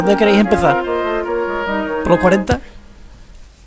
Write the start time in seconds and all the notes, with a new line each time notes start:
0.00 A#3 C#4 A#4 G5
0.21 C4 D#4
0.43 C#4 F4 G#4 F5
0.62 C4 A#4
0.82 A#3 C5 D#5
1.03 A3
1.24 A#3 A#4 C#5
1.47 G#3
1.65 G3 D#4 D#5
1.86 D#3 C#5
2.05 G#3 G#4 C5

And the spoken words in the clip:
dónde queréis empezar? ¿Por los 40?